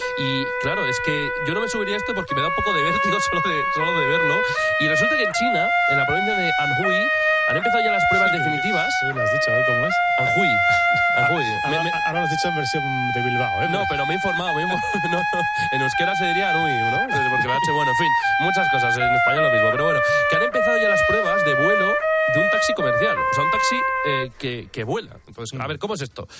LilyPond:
\new Staff \with { instrumentName = "trumpet" } { \time 4/4 \tempo 4 = 79 b'2. cis''4~ | cis''4 b'4 dis''4 f''4 | fis''4 dis''4 f''4 fis''4 | dis''4 f''2 gis''4 |
g''2. gis''4~ | gis''4 g''4. gis''8 ais''4 | g''4 f''8 dis''8 d''4 dis''4 | d''4 dis''4 d''8 c''4. | }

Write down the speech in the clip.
Y claro, es que yo no me subiría a esto porque me da un poco de vértigo solo de, solo de verlo. Y resulta que en China, en la provincia de Anhui, han empezado ya las pruebas Sí, definitivas. Sí, lo has dicho, a ver cómo es. Ah, Me- Ahora, me- ahora lo has dicho en versión de Bilbao, ¿eh? no, pero me he informado, me he informado. No, no, en euskera se diría Anui, ¿no? Porque la H, bueno, en fin, muchas cosas, en español lo mismo. Pero bueno, que han empezado ya las pruebas de vuelo de un taxi comercial, o sea, un taxi eh, que, que vuela. Entonces, a ver, ¿cómo es esto?